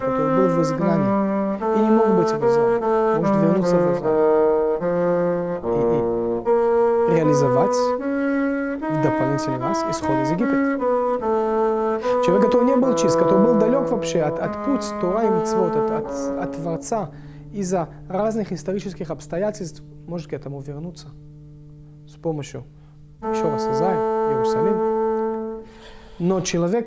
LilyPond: \new Staff \with { instrumentName = "bassoon" } { \time 4/4 \tempo 4 = 75 c'4 g4 a4 ais8 a8 | g8 f8 dis4 f4 ais,4 | ais4 b4 cis'4 dis'4 | e'8 dis'8 cis'8 b8 a4 b4 |
e2 gis4 a4 | cis4 d2.~ | d1~ | d4 a2. | }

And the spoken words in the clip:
который был в изгнании и не мог быть в Израиле, может вернуться в Израиль и, и реализовать в дополнительный раз исход из Египет. Человек, который не был чист, который был далек вообще от, от путь Тора и Мицвод, от, от, от Творца, из-за разных исторических обстоятельств, может к этому вернуться с помощью еще раз Израиль, Иерусалим. Но человек,